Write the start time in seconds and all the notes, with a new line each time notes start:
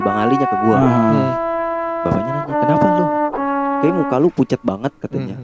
0.00 F#4
0.84 E4
2.49 D4
3.36 C#4